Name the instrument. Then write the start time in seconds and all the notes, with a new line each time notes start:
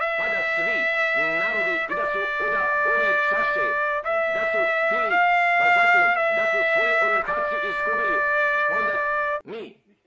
trumpet
0.00 E5
1.89 D5
4.04 E5
5.10 F5
6.16 E5
7.27 D5